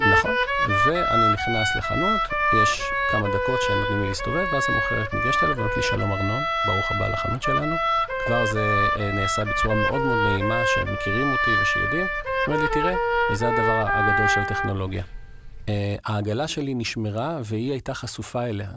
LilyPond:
\new Staff \with { instrumentName = "oboe" } { \time 4/4 \tempo 4 = 130 a'8 b'8 cis''8 d''8 e''4 fis''4 | e''4 d''4 cis''4 b'4~ | b'4 cis''2 d''4 | b'4 e''2. |
d''8 e''4 c''4 d''4 e''8~ | e''8 d''8 c''8 ais'4 c''4 d''8~ | d''2~ d''8 c''8 ais'8 a'8 | ais'4 a'4 g'2 | }